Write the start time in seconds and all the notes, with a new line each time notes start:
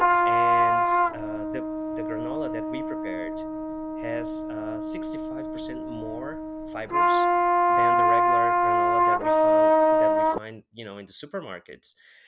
0.00 F4
1.11 D#4
6.89 F4
9.20 D#4